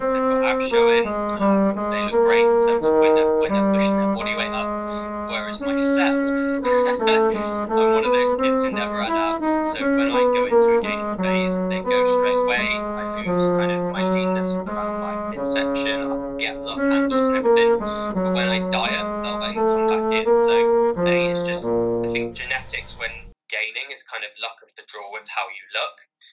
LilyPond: \new Staff \with { instrumentName = "bassoon" } { \time 4/4 \tempo 4 = 86 c'4 ais8 gis8 g8 gis8 ais4 | dis4 g4 gis2 | cis'4. b8 a8 gis8 a8 b8 | c'8 gis8 e'8 dis'8 cis'8 b8 ais8 gis8 |
fis4 b4 gis4 f4 | fis4 gis4 cis2 | cis'8 c'8 ais8 gis8 fis4 gis4 | a4 ais4 f4 ais,4 | }